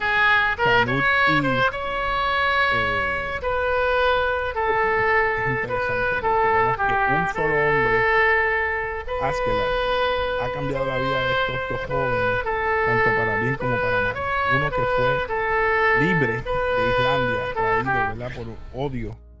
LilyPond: \new Staff \with { instrumentName = "oboe" } { \time 4/4 \tempo 4 = 106 gis'4 ais'8 cis''4 c''8 cis''4~ | cis''2 b'2 | a'2 b'4 a'4 | g'4 a'2. |
b'2. c''4~ | c''4 b'4 a'2 | b'4 cis''4 b'4 a'4~ | a'4 b'2 a'8 g'8 | }